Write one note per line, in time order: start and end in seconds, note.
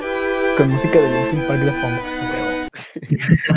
0.00 0.69 E4
0.00 0.67 G4
0.00 0.67 B4
0.00 0.67 G5
0.68 1.32 A3
0.68 2.02 E4
0.68 1.33 C5
0.68 1.35 A5
1.32 2.65 B3
1.32 2.66 B4
1.32 2.02 G5
2.02 2.68 D#4
2.02 2.68 F#5